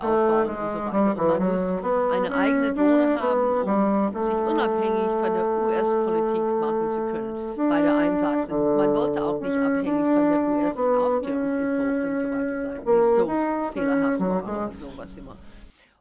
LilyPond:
\new Staff \with { instrumentName = "bassoon" } { \time 4/4 \tempo 4 = 131 a4 gis4 g8 e8 fis4 | b4 cis'4 d'4 b4 | g4 a2.~ | a1~ |
a8 d'2 d4.~ | d8 cis'4 d'2 b8~ | b8 cis'2.~ cis'8 | ais4 dis'4 cis'4 fis8 gis8 | }